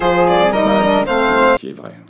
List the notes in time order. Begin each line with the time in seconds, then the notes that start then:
0.00 F3 F4 G#4 C5
0.27 D5
0.52 G3 D#4 A#4 D#5
0.81 D4
1.05 A3 C4 C5 F5